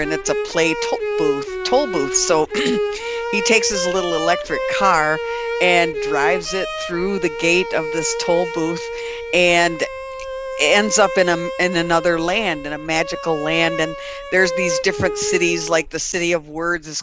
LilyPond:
\new Staff \with { instrumentName = "violin" } { \time 4/4 \tempo 4 = 121 g'8 gis'8 ais'4 gis'4 fis'4~ | fis'4 gis'4 ais'4. c''8 | d''4 c''4 ais'2 | gis'4 dis''4 ais'2~ |
ais'2. c''4~ | c''1~ | c''2 cis''2~ | cis''4 c''4 gis'2 | }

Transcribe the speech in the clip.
and it's a play toll booth toll booth. So he takes his little electric car and drives it through the gate of this toll booth. And ends up in a in another land in a magical land and there's these different cities like the city of words is